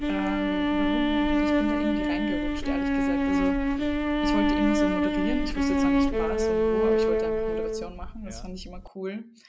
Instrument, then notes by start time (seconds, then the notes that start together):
viola
0.00 D4
2.63 C#4
3.79 D4
5.55 C#4
6.12 A3